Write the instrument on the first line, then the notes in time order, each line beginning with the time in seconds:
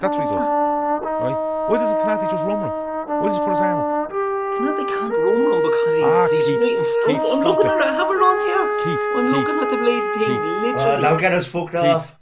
trombone
0.00 D4
1.03 D#4
3.07 D4
4.09 G4
5.09 A#4
7.12 D#4
8.16 G#4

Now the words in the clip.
That's what he What's does. Right. Why doesn't Konate just run with him? Why does he put his arm up? Konate can't run with him because he's, Ah, he's Keith. right in front. Keith, I'm looking it. at it. I have it on here. Keith, I'm Keith, looking at the blade thing. Keith. Literally. Oh, don't get us fucked Keith, off.